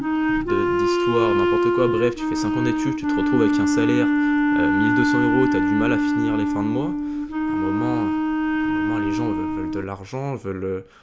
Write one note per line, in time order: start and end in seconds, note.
0.00 0.43 D#4
0.44 2.14 F4
2.14 2.99 D#4
2.99 7.28 D4
7.28 9.84 D#4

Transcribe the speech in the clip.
d'histoire, n'importe quoi, bref, tu fais 5 ans d'études, tu te retrouves avec un salaire, 1200 euros, tu as du mal à finir les fins de mois, un moment, à un moment, les gens veulent, de l'argent, veulent,